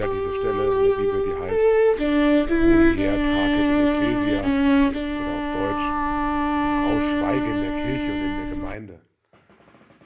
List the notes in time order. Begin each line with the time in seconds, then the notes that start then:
0.01 G4
1.48 A4
1.98 D4
2.48 E4
2.97 D4
4.43 C#4
4.93 D4